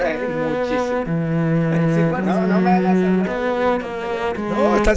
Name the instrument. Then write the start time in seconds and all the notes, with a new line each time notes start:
cello
0.00 B3
1.06 E3
2.16 F#3
3.26 B3
3.80 A#3
4.35 G#3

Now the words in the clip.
eh, muchísimo. ¿El Sequartz? No, no me hagas hablar, Levi, porque le... No, está